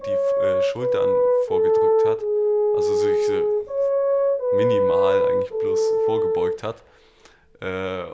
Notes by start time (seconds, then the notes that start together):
0.00 C#5
0.78 B4
1.47 A4
2.18 G#4
3.67 C#5
4.39 B4
5.51 A4